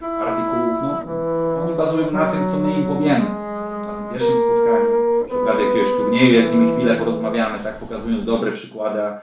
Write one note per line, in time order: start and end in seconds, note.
0.00 1.05 E4
1.05 2.10 E3
2.11 3.16 F#3
3.16 4.18 G#3
4.18 5.23 A#3
5.28 6.31 B3
6.31 7.36 E3